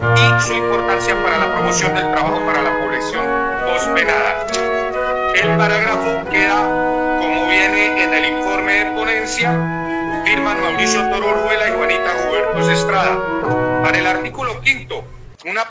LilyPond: <<
  \new Staff \with { instrumentName = "flute" } { \time 4/4 \tempo 4 = 134 d''2. dis''4 | fis''4 b'2 cis''4 | dis''4 e''2 dis''4 | e''2 fis''2~ |
fis''1~ | fis''4 gis''2. | fis''4 e''2 dis''4 | cis''2 b'2 | }
  \new Staff \with { instrumentName = "oboe" } { \time 4/4 f'4 ais'2.~ | ais'4 gis'2 fis'4~ | fis'4 b'4 cis''4 b'8 dis''8 | cis''8 b'8 ais'4 b'2~ |
b'1~ | b'2. cis''4~ | cis''4 b'4 cis''4. b'8~ | b'4 ais'4 fis'2 | }
  \new Staff \with { instrumentName = "saxophone" } { \time 4/4 ais4 f'2 ais4 | dis'2. cis'4 | b8 cis'8 gis'4 fis'2 | gis'4 cis'4 dis'2~ |
dis'1~ | dis'4 e'2. | fis'4 gis'4 fis'4. gis'16 a'16 | gis'4 fis'8 e'8 dis'2 | }
  \new Staff \with { instrumentName = "double bass" } { \time 4/4 ais,4 ais4. gis8 fis8 f8 | dis4 gis2 ais4 | b8 ais8 gis4 ais4 b4 | e4 fis4 b2~ |
b1~ | b4 e4 e'8 dis'8 cis'8 b8 | a4 gis4 ais4 b4 | e4 fis4 b,2 | }
>>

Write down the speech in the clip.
y su importancia para la promoción del trabajo para la población pospenada. El parágrafo queda como viene en el informe de ponencia, firman Mauricio Toro Orjuela y Juanita Gubertus Estrada. Para el artículo quinto, una